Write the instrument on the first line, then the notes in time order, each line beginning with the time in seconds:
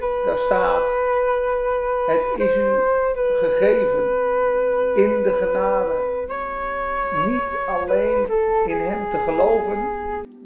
flute
0.00 B4
2.38 C5
3.15 B4
6.28 C#5
7.87 B4
8.28 A4
8.68 G#4